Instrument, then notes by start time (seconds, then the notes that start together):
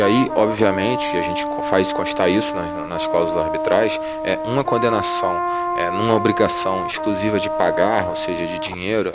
trombone
0.00 F4
0.28 D#4
0.58 D4
2.91 D#4
4.64 F4
6.95 D#4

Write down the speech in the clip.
aí, obviamente, a gente faz constar isso nas, nas cláusulas arbitrais, é uma condenação é, numa obrigação exclusiva de pagar, ou seja, de dinheiro,